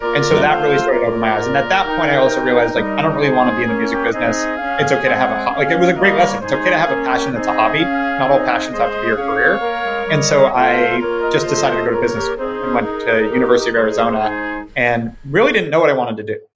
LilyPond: <<
  \new Staff \with { instrumentName = "flute" } { \time 4/4 \tempo 4 = 131 d''4 f''4 d''2 | g''2 dis''4 c''4 | cis''4 dis''4 f''4 fis''4 | f''4 dis''8 cis''8 c''4 cis''4 |
dis''4 f''4 dis''2 | f''2 dis''4 f''4 | cis''8 dis''4. cis''4 c''4 | ais'2 c''2 | }
  \new Staff \with { instrumentName = "oboe" } { \time 4/4 ais'4 c''4 ais'2~ | ais'2. gis'4~ | gis'8 g'8 gis'2.~ | gis'4 ais'4 gis'4. g'8 |
gis'2. c''4 | cis''2. c''4 | ais'4 c''4 ais'4 dis'4~ | dis'2. gis'4 | }
  \new Staff \with { instrumentName = "clarinet" } { \time 4/4 f'1 | dis'1 | cis'4 dis'4 cis'4 gis4 | cis'4 ais4 dis'4 cis'4 |
dis'4 cis'4 dis'4 gis'4~ | gis'4 ais'2 f'4~ | f'2~ f'8 g'8 gis'4~ | gis'4 g'4 gis'4 dis'4 | }
  \new Staff \with { instrumentName = "bassoon" } { \time 4/4 ais4 a4 ais4 ais,4 | dis2 g4 gis4 | ais4 c'4 cis'4 c'4 | cis'4 g4 gis4 ais4 |
c'4 cis'4 c'4 gis4 | cis'8 c'8 ais8 gis8 g4 a4 | ais4 a4 ais4 c'8 cis'8 | dis'4 dis4 gis2 | }
>>